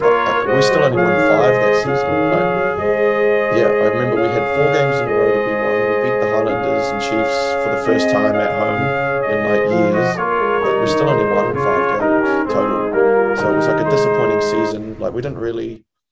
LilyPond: <<
  \new Staff \with { instrumentName = "trumpet" } { \time 4/4 \tempo 4 = 130 cis''4 dis''4 f''4 dis''4 | f''2 dis''2~ | dis''4 f''2 dis''4~ | dis''2 f''2~ |
f''4 dis''4 f''2 | dis''4 f''8 dis''8 cis''2 | c''4 cis''4 ais'4 gis'4 | ais'2 c''2 | }
  \new Staff \with { instrumentName = "horn" } { \time 4/4 ais'4 c''4 cis''4 c''4 | cis''2 c''2~ | c''4 cis''2 c''4~ | c''2 cis''2~ |
cis''4 dis''4. cis''16 c''16 cis''4~ | cis''8 c''4. ais'2~ | ais'8 gis'4. g'4 dis'4~ | dis'8 f'8 g'4 gis'2 | }
  \new Staff \with { instrumentName = "trombone" } { \time 4/4 f'4 fis'4 gis'2~ | gis'1~ | gis'1~ | gis'1~ |
gis'1~ | gis'4. fis'8 f'4 dis'4~ | dis'4 f'4 dis'8 cis'8 c'4 | ais4 dis'2. | }
  \new Staff \with { instrumentName = "tuba" } { \time 4/4 ais4 gis8 fis8 f8 dis8 gis4 | cis8 dis8 f8 fis8 gis2~ | gis4 cis'4 cis4 gis4~ | gis2 cis'2~ |
cis'4 c'4 cis'4 cis4 | gis4 f4 ais8 gis8 g8 dis8 | gis8 ais8 cis8 cis'8 dis'4 gis4 | g4 dis4 gis2 | }
>>